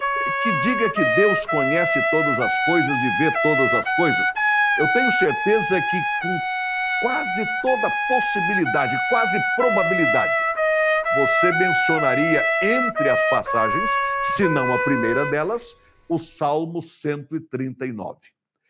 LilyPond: \new Staff \with { instrumentName = "trumpet" } { \time 4/4 \tempo 4 = 125 cis''2 dis''4 e''4~ | e''4 fis''4 gis''4 e''4 | fis''4 gis''4 fis''4 gis''4~ | gis''4 fis''2. |
gis''2 fis''2 | e''2 dis''4 e''4 | fis''4 e''2 dis''4 | cis''2 b'2 | }